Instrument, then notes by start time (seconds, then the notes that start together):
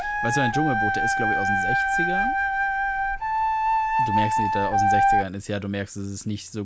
flute
0.00 G#5
0.52 G5
3.19 A5
4.71 G5